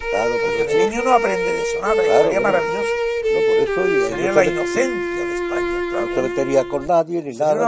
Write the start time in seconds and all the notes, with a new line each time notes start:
0.00 A#4
0.67 A4
0.91 A#4
1.84 A4
2.31 A#4
3.22 A4
3.66 G4
4.11 F4